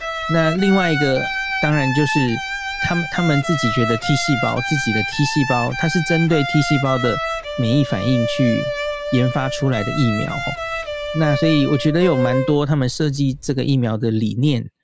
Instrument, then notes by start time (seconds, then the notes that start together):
violin
0.00 E5
0.58 F#5
1.14 G5
1.71 A5
2.27 G5
3.14 F5
3.42 E5
4.01 F5
4.56 G5
5.12 A5
5.71 G5
6.30 F5
6.85 E5
7.43 D5
9.71 E5
10.28 F5
10.57 E5
10.85 D5
11.98 C5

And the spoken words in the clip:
那另外一个当然就是 他们他们自己觉得 T 细胞自己的 T 细胞，它是针对 T 细胞的 免疫反应去研发出来的疫苗哈。那所以我觉得有蛮多他们设计这个疫苗的理念。